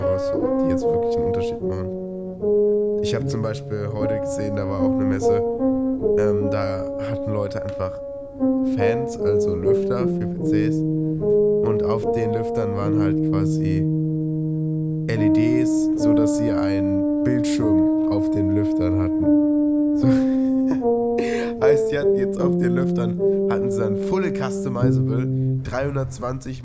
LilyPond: \new Staff \with { instrumentName = "tuba" } { \time 4/4 \tempo 4 = 75 cis'8 c'8 ais4 fis4 gis4 | cis4 cis'4 c'8 ais8 c'8 gis8 | cis'2~ cis'8 c'8 ais8 gis8 | g8 f8 dis4 gis4 ais4 |
dis2. dis'4 | d'2 dis'2 | d'4 c'4 ais4 a8 g8 | f4 g2 c4 | }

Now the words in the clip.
raus, die jetzt wirklich einen Unterschied machen. Ich habe zum Beispiel heute gesehen, da war auch eine Messe, ähm, da hatten Leute einfach Fans, also Lüfter für PCs. Und auf den Lüftern waren halt quasi LEDs, so dass sie einen Bildschirm auf den Lüftern hatten. So. heißt, sie hatten jetzt auf den Lüftern, hatten sie dann fully customizable 320